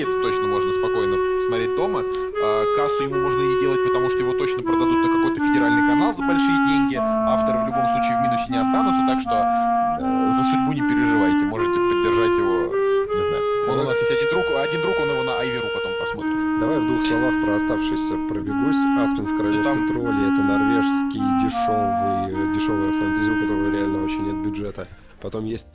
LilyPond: \new Staff \with { instrumentName = "clarinet" } { \time 4/4 \tempo 4 = 78 fis'2. gis'4 | fis'2 e'4 d'4 | cis'4 a4 ais4 c'4 | ais4 c'4 d'4 f'4~ |
f'8 g'8 gis'4 ais'2~ | ais'4 dis'2. | cis'4 dis'4 cis'4. c'8 | ais4 dis'2. | }